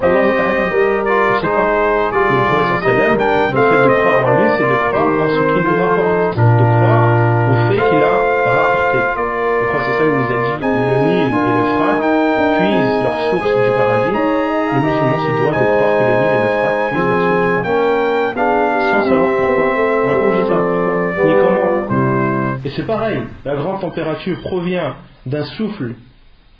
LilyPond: <<
  \new Staff \with { instrumentName = "trumpet" } { \time 4/4 \tempo 4 = 85 dis''4. d''8 c''4 d''4 | dis''8 g''8 f''8 dis''8 d''4 c''4~ | c''4 ais'2 f''4~ | f''4 d''2 gis''4~ |
gis''4 g''4 gis''2 | ais''2 gis''2~ | gis''4 g''4 f''4 e''4~ | e''4 d''2 c''4 | }
  \new Staff \with { instrumentName = "horn" } { \time 4/4 c''4 ais'4 gis'2 | ais'4 c''4. ais'4. | a'4 f'2 c''4~ | c''4 ais'2 gis'4 |
ais'2 gis'8 ais'8 c''4 | cis''8 dis''16 f''16 dis''8 ais'8 c''2 | gis'4 ais'4 gis'8 g'4. | a'2 g'8 f'8 e'4 | }
  \new Staff \with { instrumentName = "trombone" } { \time 4/4 g'4. f'8 dis'4 f'4 | dis'8 d'8 c'4 d'8 f'8 g'8 c'8 | f'8 dis'8 d'2 f'4~ | f'2. dis'4 |
f'4 dis'2 gis'4~ | gis'4 g'4 dis'2 | c'4 cis'4 d'4 c'4~ | c'2 b4 g4 | }
  \new Staff \with { instrumentName = "tuba" } { \time 4/4 c'4 g4 gis4 g8 f8 | g4 a4 ais4 dis4 | f4 ais,2 a4~ | a4 ais2 c'4 |
d'4 dis'8 d'8 c'8 ais8 gis4 | dis'4 dis4 gis2 | f4 ais4 b4 c'8 b8 | a8 g8 f4 g4 c4 | }
>>